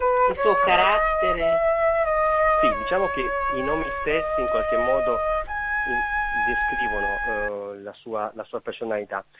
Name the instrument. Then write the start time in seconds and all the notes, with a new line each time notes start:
flute
0.00 B4
0.36 C#5
0.68 D#5
1.39 E5
2.05 D#5
2.71 C#5
4.08 D#5
5.47 G#5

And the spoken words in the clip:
il suo carattere. Sì, diciamo che i nomi stessi in qualche modo in, descrivono uh, la, sua, la, sua, personalità.